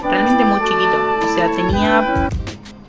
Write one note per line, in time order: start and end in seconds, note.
0.00 0.57 B3
0.00 0.28 D4
0.00 1.46 D5
0.00 0.59 G5
0.28 0.57 E4
0.57 1.72 A3
0.57 1.16 F#4
0.57 1.72 A5
1.16 1.73 E4
1.46 1.72 C#5
1.72 2.01 B3
1.72 2.03 D4
1.72 2.29 B4
1.72 2.29 G5
2.04 2.29 C#4
2.04 2.29 E4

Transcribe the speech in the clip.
realmente muy chiquito. O sea, tenía